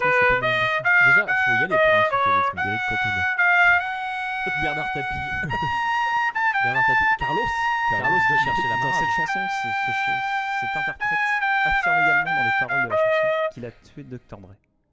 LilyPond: \new Staff \with { instrumentName = "trumpet" } { \time 4/4 \tempo 4 = 142 b'4 dis''4 f''4 fis''4 | dis''4 cis''4 fis''2 | f''4 fis''2.~ | fis''4 ais''2 a''8 g''8 |
a''4 ais''2 a''4 | ais''2 g''2~ | g''2 gis''4 g''4 | f''4 g''4 f''8 dis''4. | }